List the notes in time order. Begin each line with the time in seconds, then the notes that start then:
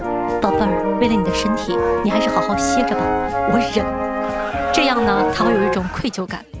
0.00 A#2 D4 F4 A#4
0.41 D#3 D#4 G4
0.63 F3 G#4
0.82 G3 A#4
1.05 D#3
1.24 G#3 C5
1.47 G#4
1.66 A#3 F4 A#4 C#5
2.06 C4 D#4 G#4 D#5
2.47 C#4 F5
2.89 C4 D#4 F#5
3.28 C#4 F5
3.69 G#3 C4 D#5
4.50 C#4 F5
4.57 C#4
4.74 C4
4.93 A#3 A#4 F#5
5.13 D#4 C5
5.24 C#5
5.36 F3 F4 G#5
5.56 F#4 C5